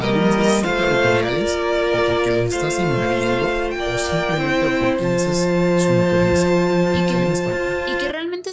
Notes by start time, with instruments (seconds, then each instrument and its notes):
0.00 cello G3, viola A#3, violin A#4 D#5
0.63 cello A3, viola F4, violin C5 F5
1.22 cello A#3, violin A#4 D5
2.51 cello A3, violin C5 F5
3.70 cello A#3, violin G5
3.79 violin D5
4.37 cello C4, viola E4, violin C5
4.98 cello F3, viola F4, violin A5
7.52 cello F4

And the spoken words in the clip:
algunas veces son territoriales, o porque los estás invadiendo o simplemente porque esa es su naturaleza. Y que, quieren espantar. Y que realmente